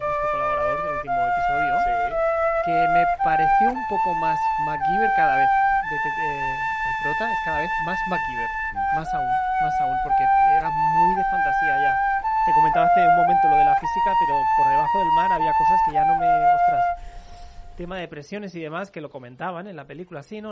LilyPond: \new Staff \with { instrumentName = "flute" } { \time 4/4 \tempo 4 = 113 d''2 f''2 | e''4 f''4 g''4 a''4~ | a''4 g''2 a''4~ | a''1~ |
a''8 g''8 fis''2 g''4 | a''4 g''2 a''4 | f''4 g''4 ais''4 a''4 | ais''4 a''4 g''8 f''4. | }